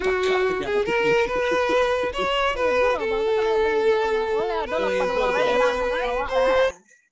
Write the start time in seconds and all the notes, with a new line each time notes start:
0.00 F#4
0.65 G#4
0.85 A#4
1.27 B4
2.13 C#5
2.55 B4
2.99 A4
4.66 B4
6.28 C5